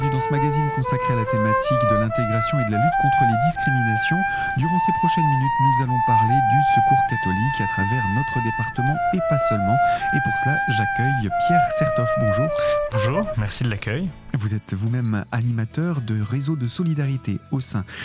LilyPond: \new Staff \with { instrumentName = "flute" } { \time 4/4 \tempo 4 = 144 a'2 b'4 c''4 | d''4 e''4. f''8 g''4 | f''8 g''2~ g''8 a''4~ | a''4 ais''4 a''4 g''4~ |
g''4 a''2.~ | a''4 g''8 f''8 e''4 f''4 | g''2. f''4 | dis''2 d''4 c''8 d''16 dis''16 | }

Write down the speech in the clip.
bienvenue dans ce magazine consacré à la thématique de l'intégration et de la lutte contre les discriminations. Durant ces prochaines minutes, nous allons parler du secours catholique à travers notre département et pas seulement. Et pour cela, j'accueille Pierre Sertoff. Bonjour. Bonjour, merci de l'accueil. Vous êtes vous-même animateur de réseau de solidarité au sein